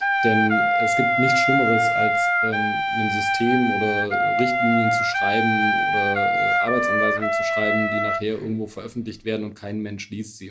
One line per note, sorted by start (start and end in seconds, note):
0.00 0.50 G5
0.50 2.52 F5
2.52 4.07 G5
4.10 5.13 F5
5.13 6.15 G5
6.15 6.67 F5
6.67 7.18 D5
7.21 8.24 E5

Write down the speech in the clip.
denn es gibt nichts Schlimmeres, als ähm, ein System oder Richtlinien zu schreiben oder äh, Arbeitsanweisungen zu schreiben, die nachher irgendwo veröffentlicht werden und kein Mensch liest sie.